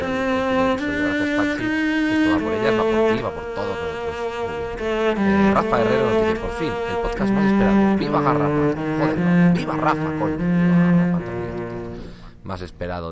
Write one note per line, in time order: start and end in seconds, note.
0.00 0.78 C4
0.78 1.58 D4
1.59 2.39 D#4
2.39 3.18 A3
3.18 4.78 A#3
4.78 5.16 A3
5.16 5.56 G3
5.56 6.36 A3
6.36 7.16 A#3
7.18 7.98 G3
8.00 8.76 D3
8.76 9.16 D#3
9.16 9.56 F3
9.58 10.38 D#3
10.38 11.18 F3
11.18 11.98 A#2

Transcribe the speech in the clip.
el, primer episodio. Gracias, Pachi. Esto va por ellas, va por ti, va por todos nosotros. Muy bien. Eh, Rafa Herrero nos dice, por fin, el podcast más esperado. ¡Viva Garrapato! Joder, no, no. ¡Viva Rafa, coño! ¡Viva Garrapato, ni hostias! Más esperado,